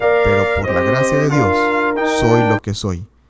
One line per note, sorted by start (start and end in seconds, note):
0.00 0.65 A#3
0.00 0.66 A#4
0.00 0.63 D5
0.00 0.63 F5
0.63 1.31 C4
0.63 1.30 G4
0.63 1.29 C5
0.63 1.28 D#5
1.29 1.96 D4
1.29 1.95 F4
1.29 2.59 A#4
1.29 1.94 F5
1.96 2.28 D#4
1.96 2.59 D#4
1.96 2.59 G5
2.28 2.59 D4